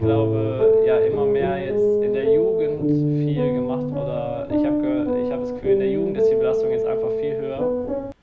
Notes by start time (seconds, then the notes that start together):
0.00 A2
0.58 A3
1.11 G#3
1.40 F#3
1.68 G#3
2.22 A3
2.80 D3
3.36 B3
3.91 C#4
4.50 D4
5.05 B3
5.64 G3
6.15 A3
7.58 B3
7.87 C#4